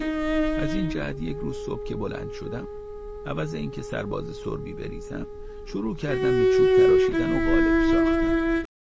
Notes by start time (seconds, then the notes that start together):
0.00 D#4
1.02 G#4
6.08 F#4
7.12 E4